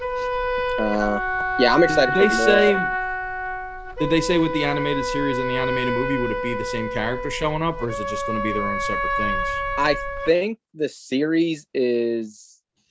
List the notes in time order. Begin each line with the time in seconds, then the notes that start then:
0.00 B4
0.97 F#4
3.96 B4
7.87 C#5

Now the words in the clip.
Uh, yeah, I'm did excited. they more. say did they say with the animated series and the animated movie would it be the same character showing up or is it just going to be their own separate things I think the series is